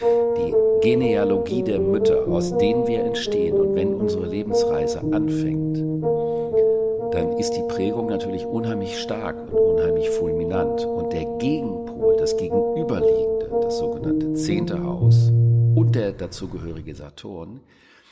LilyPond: \new Staff \with { instrumentName = "tuba" } { \time 4/4 \tempo 4 = 120 ais4 a4 ais4 fis8 g8 | a8 f8 ais4. gis8 g4 | gis4 ais4 dis2 | ais4 a4 ais2~ |
ais2. a4~ | a4 ais2. | a4 ais4 a4 ais4 | dis4 f4 ais,2 | }